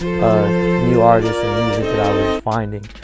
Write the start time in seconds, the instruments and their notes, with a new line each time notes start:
0.00 cello F3, viola F4, violin A4 C5
1.21 cello A#3, violin A#4 D5
1.79 cello C4, viola D#4, violin A4 D#5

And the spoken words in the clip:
uh, new artists and music that I was finding.